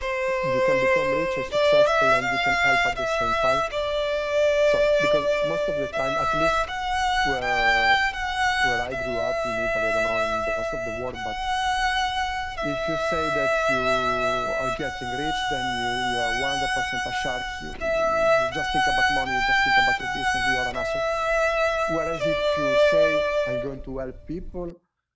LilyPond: \new Staff \with { instrumentName = "violin" } { \time 4/4 \tempo 4 = 81 c''2 d''8 e''8 f''4 | e''4 d''2. | e''4 fis''4 g''4 fis''4 | e''2. fis''4~ |
fis''4 e''2. | fis''1 | e''4 fis''4 g''4 fis''4 | e''2 d''2 | }